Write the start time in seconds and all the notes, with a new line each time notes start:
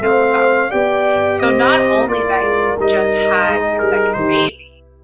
0.00 A3 C4 C5 F5
0.69 B3 G4 D5 G5
1.39 C4 C5 D#5
2.07 A#3 F4 A#4 D5
2.41 G#3
2.79 G3 D#4 D#5
3.47 G#3 G#4
3.78 G3 A#4
4.13 D#3 G4 C5